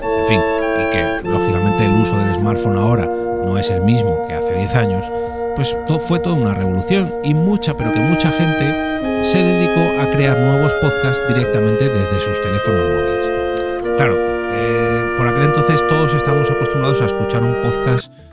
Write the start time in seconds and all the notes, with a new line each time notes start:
0.00 A3 E4 C#5 A5
0.61 G5
1.22 F3 F4 A4 A5
2.41 A#3 D5 F5
3.64 A#4
7.79 D#4 D#5 G5
9.00 C4 G#4 G#5
10.22 C#4 F5
10.80 C#5
11.39 G#3 C5 D#5
12.62 A3 F4
13.81 A#3 A#4 D5
16.24 A3
16.82 G3 G4
17.41 D#5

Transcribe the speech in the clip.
en fin, y que lógicamente el uso del smartphone ahora no es el mismo que hace 10 años, pues fue toda una revolución y mucha, pero que mucha gente se dedicó a crear nuevos podcasts directamente desde sus teléfonos móviles. Claro, eh, por aquel entonces todos estamos acostumbrados a escuchar un podcast,